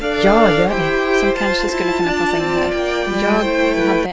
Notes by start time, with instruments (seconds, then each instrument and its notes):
0.00 cello D4, viola A4, violin D5 F5
0.66 cello E4, viola G4, violin C5 G5
1.34 cello F4, viola F4, violin A5
1.71 cello E4
2.03 cello D4, violin D5
2.37 cello C4
2.71 cello A#3, violin G5
3.06 cello G3
3.40 cello A3, viola E4, violin C5
3.74 violin B4